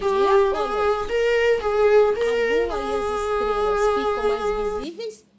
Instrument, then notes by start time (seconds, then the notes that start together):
viola
0.01 G4
0.54 G#4
1.08 A#4
1.60 G#4
2.16 A#4
2.69 G#4